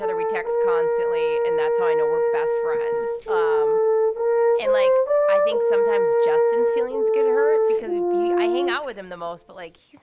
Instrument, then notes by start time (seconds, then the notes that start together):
horn
0.00 A4
0.45 A#4
3.26 A4
4.15 A#4
4.64 C5
5.06 D5
5.51 A#4
6.90 A4
7.86 F4